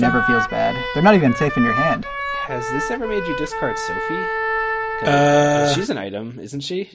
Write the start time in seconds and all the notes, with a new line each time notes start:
0.01 F#4
0.48 B4
1.25 C#5
1.47 D5
2.02 C#5
2.48 A4
3.02 B4
3.50 A4